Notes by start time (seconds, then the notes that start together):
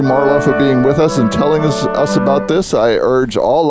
0.00 D3 A3 F#4 D5
1.00 E3 G3
1.06 E4 C#5
1.53 F#3 A3 D4 A4
2.02 G3 B4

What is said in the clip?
Marla, for being with us and telling us, us about this. I urge all